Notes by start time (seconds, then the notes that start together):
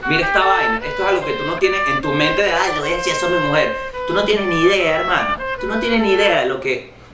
0.02 F#4
0.20 G4
0.40 A4
0.80 B4
1.20 C5
1.62 D5
2.02 C5
2.45 B4
2.65 D5
2.82 C5
3.92 B4
4.36 D5
4.78 E5
5.17 D5
5.38 C5
5.57 B4
5.97 A4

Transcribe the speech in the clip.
Mira esta vaina. Esto es algo que tú no tienes en tu mente de, ay, lo voy a decir, eso es mi mujer. Tú no tienes ni idea, hermano. Tú no tienes ni idea de lo que...